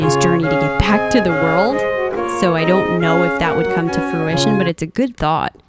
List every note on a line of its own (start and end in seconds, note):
0.00 0.42 C#3
0.00 0.41 F4
0.00 0.40 G#4
0.00 0.41 C#5
0.40 0.83 C#4
0.40 1.93 G#4
0.40 0.83 C#5
0.40 0.84 F5
0.83 1.26 C4
0.83 1.29 D#5
0.83 1.28 G#5
1.28 1.69 C#4
1.28 1.70 C#5
1.28 1.70 F5
1.69 2.12 G#3
1.69 2.12 C5
1.69 2.14 D#5
1.93 2.12 F#4
2.12 2.57 A#3
2.12 2.54 F4
2.12 2.55 A#4
2.12 2.57 C#5
2.56 3.00 C4
2.56 2.99 D#4
2.56 3.42 G#4
2.56 2.99 D#5
2.99 3.63 C#4
2.99 3.43 C#4
2.99 3.42 F5
3.42 3.64 A#3
3.42 3.85 A#4
3.42 3.86 F#5
3.63 3.85 F#3
3.63 4.27 F#4
3.85 4.28 C#4
3.85 4.07 B4
3.85 4.69 G#5
4.07 4.18 C#5
4.19 4.30 D#5
4.30 4.69 C#3
4.30 4.69 F4
4.30 4.48 C#5
4.48 4.69 G#4